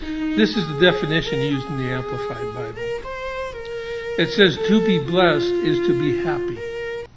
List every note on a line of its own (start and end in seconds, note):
0.01 0.52 D#4
0.52 1.26 G#4
1.26 1.51 A#4
1.51 2.76 G#4
2.76 3.02 A#4
3.03 3.52 C5
3.52 4.53 A#4
4.56 5.05 A4
5.05 6.56 F4
6.56 7.06 A#4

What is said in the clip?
this is the definition used in the Amplified Bible. It says, To be blessed is to be happy,